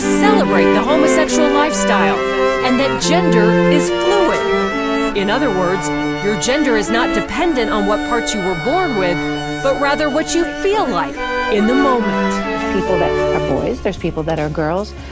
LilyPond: <<
  \new Staff \with { instrumentName = "violin" } { \time 4/4 \tempo 4 = 140 g'8 a'8 b'4 c''4 d''4~ | d''4 e''2 c''4~ | c''4 d''4 e''2 | fis''1 |
e''4 fis''2.~ | fis''1~ | fis''2 g''4 fis''4 | e''2 d''2 | }
  \new Staff \with { instrumentName = "violin" } { \time 4/4 d'4 g'4 fis'4 g'4 | b'4 c''4. ais'8 a'4~ | a'4 ais'2 a'4~ | a'1~ |
a'1~ | a'1~ | a'2 b'4 fis'4 | b'4 a'2. | }
  \new Staff \with { instrumentName = "viola" } { \time 4/4 b8 c'8 d'4 c'4 b8 d'8 | g'2. f'4~ | f'2 g'4 cis'4 | d'1 |
e'4 d'2.~ | d'1~ | d'1~ | d'4 cis'4 fis'2 | }
  \new Staff \with { instrumentName = "cello" } { \time 4/4 g2 a4 b4 | g4 c'4 c4 f4~ | f4 ais4 a8 g8 a4 | d2. d'4 |
cis'4 d'2. | d1 | d'4 cis'4 b4 a4 | g4 a4 d2 | }
>>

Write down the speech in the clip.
celebrate the homosexual lifestyle and that gender is fluid. In other words, your gender is not dependent on what parts you were born with, but rather what you feel like in the moment. There's people that are boys, there's people that are girls.